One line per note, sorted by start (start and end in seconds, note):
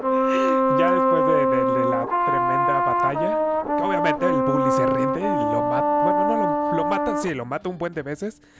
0.00 2.07 C4
2.10 3.13 F4
3.13 3.65 D#4
3.66 4.18 D4
4.18 5.19 C4
5.19 7.26 D4